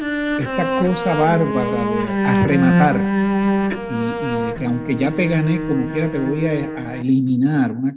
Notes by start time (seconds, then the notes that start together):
0.00 D4
0.44 C4
0.86 A#3
1.27 G#3
2.07 G3
2.49 F3
2.88 G3
3.73 A#3
4.56 D#3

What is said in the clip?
Esta cosa bárbara de arrematar y, de que aunque ya te gané, como quiera te voy a, a eliminar, una